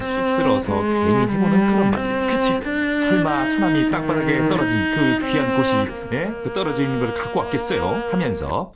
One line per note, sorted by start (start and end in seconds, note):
0.00 0.62 C4
0.66 1.28 G#3
1.28 1.93 G3
1.95 2.60 C4
2.64 3.26 D4
3.26 3.91 D#4
3.91 4.56 D#3
4.58 5.21 D#4
5.21 5.86 C4
5.88 8.49 A#3